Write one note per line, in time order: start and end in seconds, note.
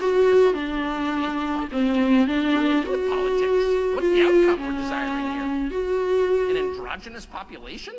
0.00 0.53 F#4
0.53 1.68 D4
1.72 2.27 C4
2.27 2.84 D4
2.85 3.99 F#4
4.00 4.57 F4
4.57 5.70 C#4
5.70 6.84 F#4